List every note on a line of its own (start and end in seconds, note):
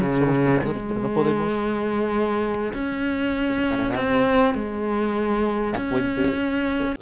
0.00 0.60 C#3
0.62 2.72 G#3
2.73 3.93 C#4
3.94 4.54 C4
4.54 5.74 G#3
5.75 6.95 C#4